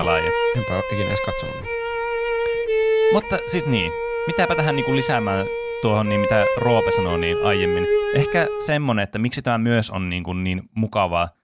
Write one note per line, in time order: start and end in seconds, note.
0.01 0.55 A#4
0.55 1.62 C5
1.63 2.66 A#4
2.66 3.19 A4
3.21 6.03 A#4
6.04 6.57 C5
6.57 7.08 A#4
7.08 8.69 G#4